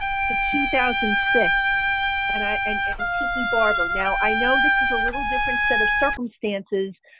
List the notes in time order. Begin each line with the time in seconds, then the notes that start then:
0.00 G5
2.99 F5
4.03 G5
5.12 G#5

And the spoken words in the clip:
to 2006 and I and, and Tiki Barber. Now I know this is a little different set of circumstances,